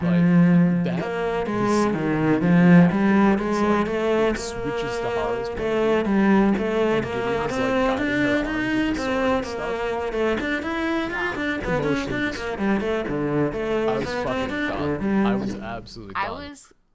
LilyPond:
\new Staff \with { instrumentName = "cello" } { \time 4/4 \tempo 4 = 124 f2 ais4 gis4 | dis4 f4 g4 gis4 | a4 ais2~ ais8 a8~ | a8 g4 a4 ais4 c'8~ |
c'8 d'4 dis'4 c'4 ais8~ | ais4 a8 d'8 e'4 f'8 d'8 | b8 cis'8 d'8 ais8 g8 a8 d4 | a4 b8 c'8 d'8 d8 g4 | }